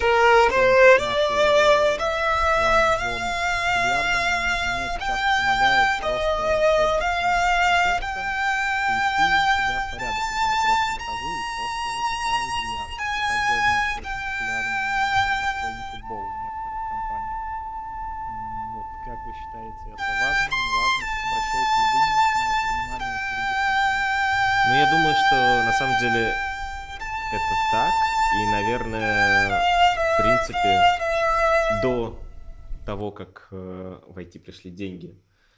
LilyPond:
\new Staff \with { instrumentName = "violin" } { \time 4/4 \tempo 4 = 60 ais'8 c''8 d''4 e''4 f''4~ | f''4 g''4 dis''4 f''4 | g''2 a''4 ais''4~ | ais''4 gis''4 g''2 |
a''1 | g''8 c'''8 a''2 g''4~ | g''2. a''4~ | a''4 g''8 f''8 e''8 f''8 e''4 | }